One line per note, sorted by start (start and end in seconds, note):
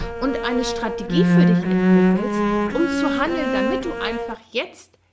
0.00 1.08 A#3
1.08 1.63 F3
1.65 2.16 F#3
2.16 2.70 G#3
2.71 3.26 C#4
3.28 3.82 C4
3.82 4.35 A#3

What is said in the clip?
und eine Strategie für dich entwickelst, um zu handeln, damit du einfach jetzt